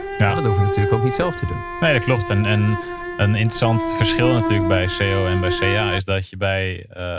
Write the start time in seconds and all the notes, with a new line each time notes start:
0.00 G4
1.23 F4
3.61 E4
4.79 F4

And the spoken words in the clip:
Ja. Maar dat hoeven we natuurlijk ook niet zelf te doen. Nee, dat klopt. En, en een interessant verschil natuurlijk bij SEO en bij CA is dat je bij uh,